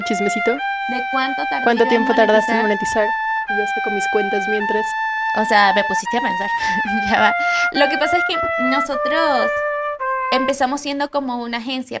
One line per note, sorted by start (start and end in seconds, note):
0.00 0.57 F5
0.58 1.72 G5
1.75 3.47 A5
3.47 4.59 G5
4.59 6.02 A5
6.04 6.59 A#5
6.59 6.86 A5
6.86 7.15 G5
7.16 7.73 F5
7.74 8.02 G5
8.02 8.30 F5
8.32 8.89 E5
8.92 9.99 D5
9.99 10.56 C5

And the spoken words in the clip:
chismecito. ¿De cuánto tardaste? ¿Cuánto tiempo tardaste en monetizar? Y yo saco mis cuentas mientras. O sea, me pusiste a pensar. ya va. Lo que pasa es que nosotros empezamos siendo como una agencia,